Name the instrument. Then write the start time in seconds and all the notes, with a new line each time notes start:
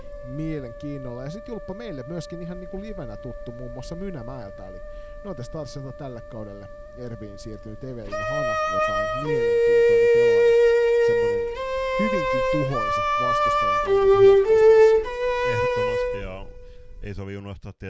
viola
0.00 D5
8.11 D#5
9.25 A#4
11.55 C5
12.71 D5
13.86 G4
14.45 A4
15.04 B4